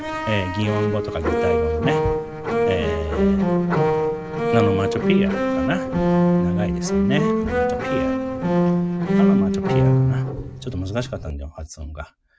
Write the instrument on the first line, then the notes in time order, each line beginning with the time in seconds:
double bass
0.00 D#4
0.62 G#3
1.28 A#3
1.84 D#3
2.49 A#3
2.81 G#3
3.15 G3
3.41 F3
3.75 D#3
4.37 A#3
5.00 G3
5.32 C4
5.93 F3
6.87 G3
7.16 A3
7.49 B3
7.82 C4
8.42 F3
9.06 G3
9.66 C3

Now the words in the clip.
えー、擬音語とか擬態語のね、えー、アノマトピアかな？長いですよね。アノマトピア。アノマトピアかな？ちょっと難しかったんだよ、発音が。